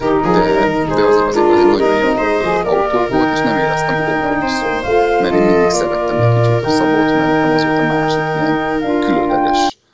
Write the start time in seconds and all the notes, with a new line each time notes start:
0.00 D#3 D#4 G4 A#4
0.23 F3 G#4
0.44 G3 A#4
0.64 D#3
0.87 G#3 G#4 C5
1.32 D4 F4 A#4
1.56 A#3
1.65 G#3
1.76 G3 D#4 A#4 D#5
2.00 C4
2.17 G#3 C5
2.42 F3 G#4
2.63 A#3 G4 A#4 D5
2.89 F4
3.07 D#3 D#4 G5
3.98 D#4
4.21 D4
4.41 C4 C5
4.61 A#3
4.83 A3 F4 F5
5.29 F3 A4 D#5
5.72 A#3 A#4 D5
6.16 A#2
6.60 D#3 D#4 G5
8.38 D#4
8.80 D4 F4 F5
9.28 G5